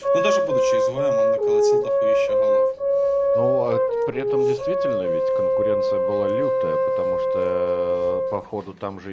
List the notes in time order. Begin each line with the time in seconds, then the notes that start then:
0.01 C#5
0.47 C5
0.93 C#5
1.37 G#4
1.82 C#5
2.27 C5
2.77 C#5
3.66 C5
3.88 A#4
4.12 G#4
4.58 C#5
5.03 C5